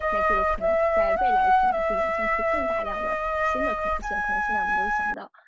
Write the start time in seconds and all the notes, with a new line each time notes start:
0.00 D#5
0.59 E5
1.16 F#5
1.71 E5
2.84 D#5
4.02 G#5